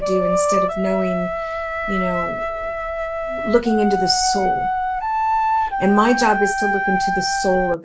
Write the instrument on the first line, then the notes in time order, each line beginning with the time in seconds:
flute
0.00 D5
0.68 E5
3.62 F#5
5.00 A5
5.70 G5